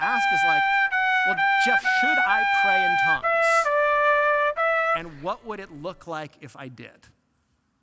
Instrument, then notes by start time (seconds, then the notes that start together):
trumpet
0.00 G5
0.90 F#5
1.36 G5
1.83 F#5
2.28 G5
3.22 E5
3.64 D5
4.56 E5